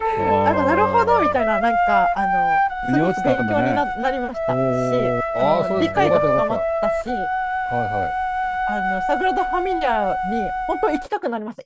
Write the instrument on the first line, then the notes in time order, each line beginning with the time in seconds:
flute
0.00 A4
0.52 C5
1.07 D5
1.37 E5
1.60 F5
2.15 G5
2.69 F#5
4.32 E5
5.95 D5
6.49 E5
7.05 F#5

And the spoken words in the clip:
と、なるほど、みたいな。な、なんか、あの、すごく勉強にななりましたし、理解が深まったし、はいはい。あの、サグラダ・ファミリアに本当行きたくなりました。